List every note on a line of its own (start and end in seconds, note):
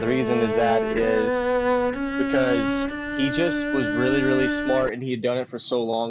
0.00 0.97 A3
0.99 1.94 B3
1.94 2.89 C#4
2.89 4.83 D4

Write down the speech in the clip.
the reason is that is because he just was really really smart and he had done it for so long.